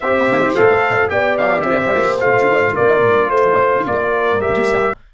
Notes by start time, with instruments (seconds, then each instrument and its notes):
0.00 tuba C4, trombone G4, horn C5, trumpet E5
0.54 tuba A3, trombone A4, trumpet F5
1.08 tuba B3, trombone G4, horn D5, trumpet G5
1.37 trumpet F5
1.60 tuba C4, trumpet E5
1.68 horn C5
1.94 tuba A#3
2.20 tuba A3, trombone F4, trumpet F5
2.73 tuba A#3, horn A#4, trumpet D5
3.29 tuba A3, trumpet C5, horn C5
3.86 tuba A#3, horn A#4, trumpet D5
4.40 tuba G3, trombone G4, trumpet E5